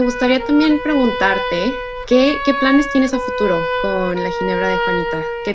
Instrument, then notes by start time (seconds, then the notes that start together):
oboe
0.00 B4
0.38 A#4
0.68 B4
2.09 C#5
3.11 B4
4.14 A#4